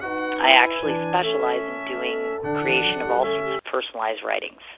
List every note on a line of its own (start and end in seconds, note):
0.00 0.41 D#4
0.00 0.41 F#4
0.00 1.22 B4
0.00 0.40 F#5
0.40 0.81 E4
0.40 0.84 E4
0.40 1.20 G#5
0.82 1.19 E3
0.82 1.23 D4
1.19 2.39 A3
1.19 2.43 C#4
1.19 3.42 A4
1.19 2.42 E5
2.43 2.60 D3
2.43 3.21 D4
2.43 3.22 F#5
2.60 2.81 E3
2.83 3.03 F#3
3.04 3.23 G3
3.21 3.59 A3
3.21 3.59 C#4
3.21 3.59 E5
3.42 3.59 G4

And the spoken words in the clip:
I actually specialize in doing creation of all sorts of personalized writings.